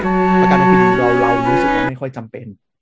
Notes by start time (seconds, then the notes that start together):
0.00 F#3 F#4 C#5 A5
0.93 C#4 G#5
1.44 F4 B4
1.66 D#4